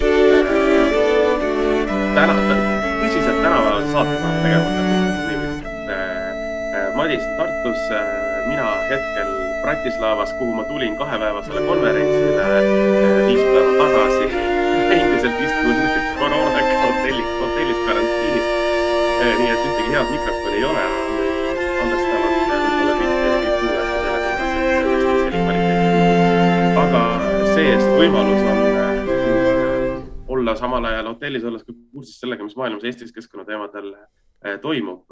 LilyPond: <<
  \new Staff \with { instrumentName = "violin" } { \time 4/4 \tempo 4 = 64 d''2 e''2 | fis''2 e''2~ | e''1~ | e''16 d''2 dis''4 f''8.~ |
f''16 g''4 a''4 ais''4.~ ais''16~ | ais''2. a''4~ | a''4 g''2 f''4~ | f''4 d''8 c''8 d''4 c''4 | }
  \new Staff \with { instrumentName = "violin" } { \time 4/4 a'8 g'8 a'8 fis'8 b'4 a'4~ | a'1~ | a'1~ | a'4~ a'16 b'4 c''4 ais'8.~ |
ais'4~ ais'16 c''4 d''4.~ d''16~ | d''2 c''2 | d''2 c''8 g'8 a'4~ | a'4 g'2. | }
  \new Staff \with { instrumentName = "viola" } { \time 4/4 fis'8 e'8 d'2 cis'4 | d'2 cis'2~ | cis'1~ | cis'16 fis'4 g'2 f'8.~ |
f'16 dis'2 f'4.~ f'16~ | f'2 g'4 f'4~ | f'2 e'4 c'4~ | c'4. b16 a16 b4 e'4 | }
  \new Staff \with { instrumentName = "cello" } { \time 4/4 d'8 cis'8 b8 a8 g4 a4 | d8 e8 fis8 d8 a2~ | a1~ | a16 d4 g4 c'4 d'8.~ |
d'16 dis'4 c'4 ais4.~ ais16~ | ais2 e'4 f'8 e'8 | d'8 c'8 ais4 c'4 f4~ | f4 g2 c4 | }
>>